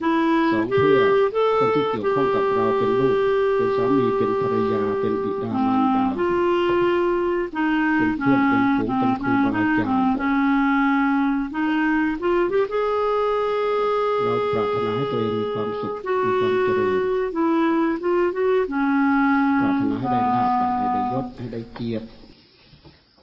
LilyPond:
\new Staff \with { instrumentName = "clarinet" } { \time 4/4 \tempo 4 = 90 e'4 g'4 a'4 g'4~ | g'1~ | g'16 c'4 f'2 dis'8.~ | dis'16 cis'4 c'8 cis'8 dis'8 c'8 cis'8.~ |
cis'4~ cis'16 dis'4 f'8 g'16 gis'4~ | gis'1 | fis'2 e'4 f'8 fis'8 | cis'2 b2 | }